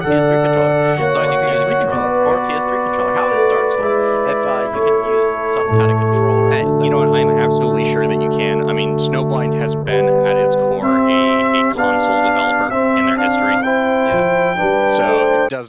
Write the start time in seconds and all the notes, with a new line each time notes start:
0.00 D3 A4 F#5
0.06 D5
0.97 A#3 F#4 C#5
1.90 B3 B4 D5
3.33 A3
3.79 G#3 E4
4.73 A3 A4 C#5
5.63 A3
5.70 A2
6.11 G4
6.59 D3 F#4 D5
9.87 G3 B3 G4
10.81 C4 E5
11.75 B3 D4 F5
12.70 C4 E5
13.14 D4 F5
13.62 E4 C5 G5
14.11 F3
14.56 G3 D4 B4
15.04 A3 C5